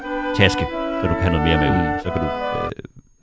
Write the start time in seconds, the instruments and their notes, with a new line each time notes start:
0.00 bassoon B3, clarinet D4, oboe B4, flute G5
0.36 flute F#5
0.66 bassoon C#4, clarinet E4, flute E5
1.03 oboe A4
1.34 clarinet D4, bassoon D4, flute F#5
2.03 bassoon G#3, clarinet B3, oboe B4, flute E5
2.39 flute D5